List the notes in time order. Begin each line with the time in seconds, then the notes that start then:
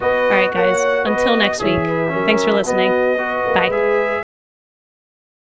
0.00 B3 F#4 B4 D#5
0.54 A#3 C#5 F#5
1.04 B3 B4 D#5
1.30 D#5
1.58 E3 G#4 C#5 E5
1.87 B4
2.08 F#3 C#4 A#4
2.65 B3 F#4 D#5
3.18 F#4 B4
3.46 A#3
3.67 G#3 G#4 E5